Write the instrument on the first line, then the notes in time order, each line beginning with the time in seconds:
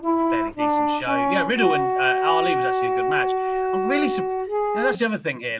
saxophone
0.00 E4
0.53 D4
1.01 C#4
1.54 F#4
4.47 G#4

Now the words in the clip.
fairly decent show. Yeah, Riddle and uh, Ali was actually a good match. I'm really, sup- you know, that's the other thing here.